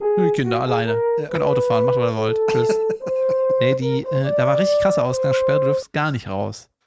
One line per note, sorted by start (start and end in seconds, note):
0.00 0.43 G#4
0.43 0.64 F#4
0.66 0.85 G#4
0.85 1.27 A#4
1.29 2.14 B4
2.14 2.99 A4
3.00 3.81 C5
3.81 4.02 A#4
4.04 4.24 C5
4.24 5.08 D5
5.08 5.83 C5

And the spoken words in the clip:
Nur die Kinder alleine. Ja. Könnt Auto fahren, macht was ihr wollt. Tschüss. nee, die, äh, da war richtig krasse Ausgangssperre, du dürfst gar nicht raus.